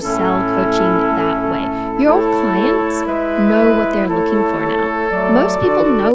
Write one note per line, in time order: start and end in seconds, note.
0.00 2.04 A2
0.00 2.03 C#4
0.00 2.05 E4
0.00 2.04 A4
2.03 3.06 A3
2.03 5.08 E4
2.03 3.07 A4
2.03 3.05 C#5
3.05 4.08 G#3
3.05 4.08 B4
3.05 4.07 E5
4.08 5.10 A3
4.08 6.11 A4
4.08 5.10 C#5
5.10 5.61 F#3
5.10 5.58 A3
5.10 6.11 D5
5.58 6.11 D3
5.58 6.09 F#4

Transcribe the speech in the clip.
sell coaching that way. Your clients know what they're looking for now. Most people know